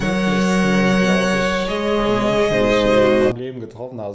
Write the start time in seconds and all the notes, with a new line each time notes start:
0.00 F#3 A#4 C#5 F#5
1.67 G#3 G#4 D#5
2.51 G#2 C5
2.92 F#4